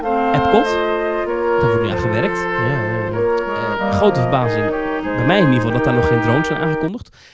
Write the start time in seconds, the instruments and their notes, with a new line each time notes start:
0.00 bassoon A3, clarinet C4, oboe C5, flute F5
0.64 clarinet F4, flute D#5
1.24 bassoon A#3, oboe A#4, flute C#5
1.87 bassoon F3, oboe A4, flute C5
3.12 bassoon A#3, oboe A#4, flute C#5
3.45 bassoon G#3
3.77 bassoon G3, clarinet A#3, flute D#5
4.06 bassoon F3
4.39 bassoon D#3, clarinet D#4, oboe G#4
4.70 oboe G4, flute C#5
5.02 bassoon G#3, oboe G#4, flute C5
5.66 bassoon D#3, oboe G4, flute A#4